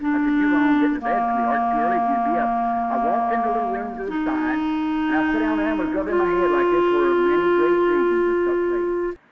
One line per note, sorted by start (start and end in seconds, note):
0.00 0.99 D4
0.99 4.04 A#3
4.08 6.08 D#4
6.08 9.13 F4